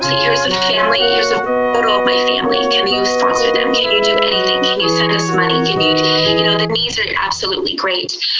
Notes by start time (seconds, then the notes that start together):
0.00 C#3 F4 C#5 G#5
0.46 F#3 F#4 A#5
0.75 F4 G#5
0.98 A#3 F#4 F#5
1.44 B3 B4 D#5
2.41 A#3 C#5
2.88 B3 B4 D#5
3.36 A#3
3.82 G#3 E4 E5
4.30 F#3 F#4 D#5
4.79 E3 G#4 C#5
5.28 F#4 A#4
5.74 D#3 B4 D#5
6.24 E3 G#4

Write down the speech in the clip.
Please, here's a family, here's a photo of my family. Can you sponsor them? Can you do anything? Can you send us money? Can you, you know, the needs are absolutely great.